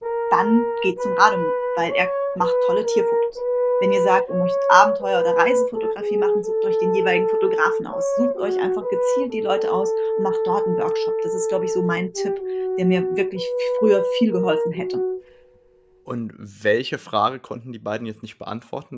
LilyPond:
\new Staff \with { instrumentName = "horn" } { \time 4/4 \tempo 4 = 126 ais'2 b'2 | cis''4 b'4 ais'4 b'4~ | b'4 cis''4. b'4. | a'8 gis'4 a'2~ a'8~ |
a'8 cis''4 fis'4 b'4 a'8~ | a'1~ | a'4. g'8 fis'2 | b'2 ais'4 fis'4 | }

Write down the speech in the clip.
dann geht zum Radomir, weil er macht tolle Tierfotos. Wenn ihr sagt, ihr möchtet Abenteuer- oder Reisefotografie machen, sucht euch den jeweiligen Fotografen aus. Sucht euch einfach gezielt die Leute aus und macht dort einen Workshop. Das ist, glaube ich, so mein Tipp, der mir wirklich früher viel geholfen hätte. Und welche Frage konnten die beiden jetzt nicht beantworten?